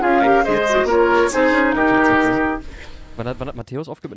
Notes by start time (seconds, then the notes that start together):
0.00 C#4 F4 G#4 F5
0.21 G4 A#4
0.43 G#3 G#4 C5 D#5
0.69 F#4
0.84 A#3 F4 A#4 C#5
1.30 C4 D#4 G#4 C5
1.52 C#4
1.74 D#4 G4 A#4